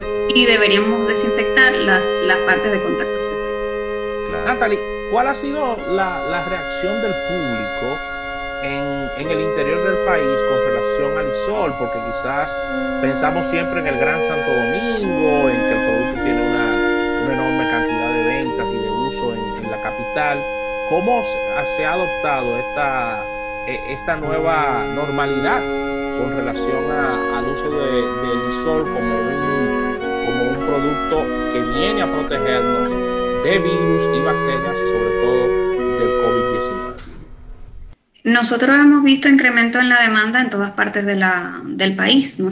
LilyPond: <<
  \new Staff \with { instrumentName = "oboe" } { \time 4/4 \tempo 4 = 52 dis''1~ | dis''4 f''2. | dis''2 f''2 | g''4 gis''4 f''4 g''8 gis''8 |
ais''4 gis''2.~ | gis''4 f''2 cis''4 | dis''4 cis''4 fis''8 e''8 dis''4 | e''8 dis''8 cis''2 dis''4 | }
  \new Staff \with { instrumentName = "violin" } { \time 4/4 c''1~ | c''4 cis''2. | c''2 cis''2~ | cis''4 c''4 ais'2~ |
ais'4 c''2.~ | c''4 gis'2 fis'4~ | fis'1 | b'2 ais'4 b'4 | }
  \new Staff \with { instrumentName = "viola" } { \time 4/4 gis'1~ | gis'1~ | gis'1 | ais'4 dis'4 f'4 dis'4~ |
dis'1~ | dis'4 cis'2. | b4 ais8 b8 cis'4 dis'8 cis'8 | b4 gis'4 fis'2 | }
  \new Staff \with { instrumentName = "tuba" } { \time 4/4 gis1~ | gis4 cis'2. | gis2 cis'4 c'4 | ais4 c'4 d'4 dis'4 |
g4 gis2.~ | gis4 cis4 cis'4 ais4 | b4 fis8 gis8 ais4 b8 ais8 | gis8 fis8 e4 fis4 b4 | }
>>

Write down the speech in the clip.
Y deberíamos desinfectar las, las partes de contacto frecuente. Claro. Natalie, ¿cuál ha sido la, la reacción del público en, el interior del país con relación al ISOL, porque quizás pensamos siempre en el Gran Santo Domingo, en que el producto tiene una, enorme cantidad de ventas y de uso en, la capital. ¿Cómo se, ha adoptado esta, e, esta nueva normalidad con relación al uso de, del ISOL como un, como un producto que viene a protegernos de virus y bacterias y sobre todo del COVID-19? Nosotros hemos visto incremento en la demanda en todas partes de la, del país, no